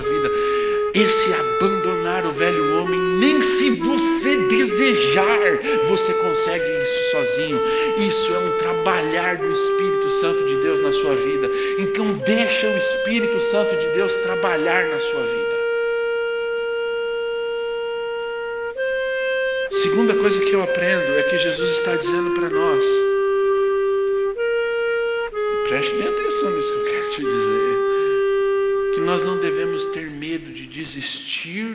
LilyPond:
\new Staff \with { instrumentName = "clarinet" } { \time 4/4 \tempo 4 = 64 gis'4 a'4. gis'8 fis'4 | e'8 fis'8 gis'4 a'4 b'4 | a'2 g'2~ | g'4 c''4 ais'2~ |
ais'1 | c''4 g'4 c''4 ais'8 f'8 | g'2 ais'4 gis'4~ | gis'4 g'2. | }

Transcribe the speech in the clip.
vida esse abandonar o velho homem, nem se você desejar, você consegue isso sozinho. Isso é um trabalhar do Espírito Santo de Deus na sua vida. Então deixa o Espírito Santo de Deus trabalhar na sua vida. Segunda coisa que eu aprendo é que Jesus está dizendo para nós. E preste bem atenção nisso que eu quero te dizer que nós não devemos ter medo de desistir